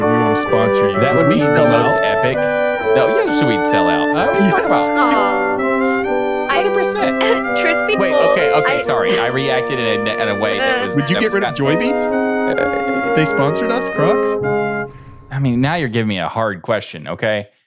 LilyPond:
<<
  \new Staff \with { instrumentName = "trumpet" } { \time 4/4 \tempo 4 = 129 d''2 e''4 fis''8 g''8 | a''4 g''2 fis''4 | a''4 g''4 f''2 | e''8 f''8 g''2 e''4 |
f''4 dis''4 f''4 d''4~ | d''1~ | d''4 dis''8 f''8 fis''4 f''4~ | f''4 dis''2 f''4 | }
  \new Staff \with { instrumentName = "horn" } { \time 4/4 a'4 b'4 cis''4 d''4 | e''4 d''4 cis''4 a'4~ | a'2. g'4~ | g'2 b'4 c''4 |
d''4 c''2 ais'4~ | ais'1~ | ais'4 gis'2. | ais'2 gis'2 | }
  \new Staff \with { instrumentName = "trombone" } { \time 4/4 fis'4 g'2 a'4~ | a'4 b'4 e'4 d'4~ | d'4 e'4 d'2 | c'4 d'4 g'2~ |
g'2 f'2~ | f'1~ | f'4 dis'2 cis'4~ | cis'2 c'4 gis4 | }
  \new Staff \with { instrumentName = "tuba" } { \time 4/4 d'4 g4 fis8 e8 d8 d'8 | cis'4 b4 a4 d'4~ | d'4 cis'4 d'4 b4 | c'4 b4 g4 c'4 |
b4 c'8 ais8 a4 ais4~ | ais1~ | ais4 b4 c'4 cis'8 c'8 | ais8 gis8 fis4 gis4 cis4 | }
>>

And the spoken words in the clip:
and we want to sponsor you. That would, we be the sell most out? epic. No, yes, we'd sell out. Uh, what are you talking about? Yes. Oh, 100%. truth be told. Wait, told, okay, okay, I- sorry. I reacted in a, in a way that was. Would you get rid kind- of Joybees? uh, they sponsored us, Crocs? I mean, now you're giving me a hard question, okay?